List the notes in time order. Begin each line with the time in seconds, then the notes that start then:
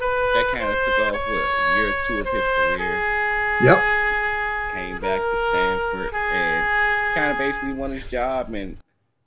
0.00 B4
0.59 C5
1.12 C#5
2.24 C5
2.78 G#4
5.02 A#4
6.12 G#4